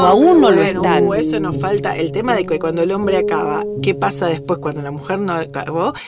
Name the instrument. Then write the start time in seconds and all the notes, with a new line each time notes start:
tuba
0.00 G#3
0.36 G3
0.77 F3
1.12 D#3
1.51 C#3
2.26 F#3
3.02 G#3
3.76 C#3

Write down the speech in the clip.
No, aún pero no lo están. uh, eso nos falta. El tema de que cuando el hombre acaba, ¿qué pasa después cuando la mujer no acabó?